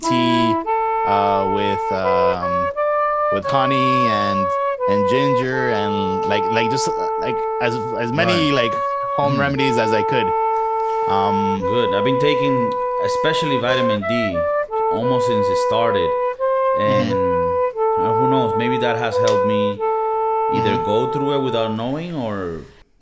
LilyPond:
\new Staff \with { instrumentName = "saxophone" } { \time 4/4 \tempo 4 = 88 e'4 a'2 b'8 cis''8 | d''4 cis''2 b'4 | a'1 | cis''2 a'2~ |
a'4 b'2. | c''8 e''8 d''8 a'8 b'2 | c''4 b'4 a'2 | b'4 a'2. | }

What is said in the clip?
tea uh, with um, with honey and and ginger and like like just like as as many Right. like home remedies as I could. Um, Good. I've been taking, especially vitamin D, almost since it started, and uh, who knows? Maybe that has helped me either go through it without knowing or